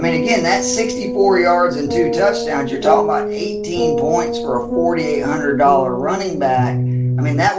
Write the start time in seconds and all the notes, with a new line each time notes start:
0.00 B3
1.88 A#3
2.80 G#3
3.75 A#3
4.69 B3
5.63 F#3
6.56 B2